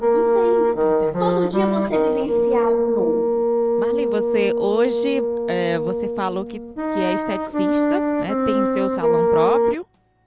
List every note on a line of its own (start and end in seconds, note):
0.00 0.75 A#3
0.75 1.12 D#3
1.13 1.50 F3
1.52 1.89 G3
1.89 2.25 D#3
2.25 6.75 A#3
6.75 7.50 D#4
7.52 8.27 D4
8.27 9.00 C4
9.00 9.74 A#3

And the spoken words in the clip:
Não tem. Verdade. Todo dia você vivencia algo novo. Marli, você hoje é, você falou que, que é esteticista, né? Tem o seu salão próprio.